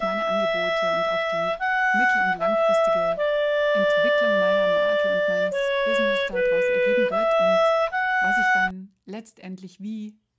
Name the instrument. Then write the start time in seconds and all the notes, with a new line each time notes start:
clarinet
0.00 E5
1.58 F#5
2.38 E5
3.16 D5
5.51 C#5
6.33 B4
7.10 E5
7.91 F#5